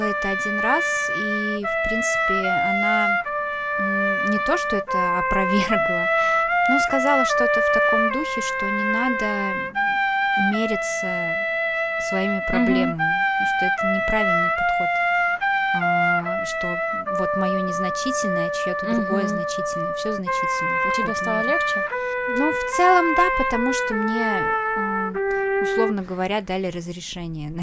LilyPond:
\new Staff \with { instrumentName = "trumpet" } { \time 4/4 \tempo 4 = 74 d''2 e''4 f''4 | d''2 c''4 e''4 | f''8 e''8 d''4 c''2 | g''4 e''2. |
g''4 e''4 f''4 g''8 f''8 | e''4 d''2.~ | d''4 c''4 d''4 b'4 | c''4 b'8 a'4. g'4 | }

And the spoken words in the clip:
это один раз, и, в принципе, она не то, что это опровергла, но сказала что-то в таком духе, что не надо мериться своими проблемами, угу. что это неправильный подход. А, что вот мое незначительное, а чье-то угу. другое значительное, все значительное. У тебя стало мере. легче? Ну, в целом, да, потому что мне, условно говоря, дали разрешение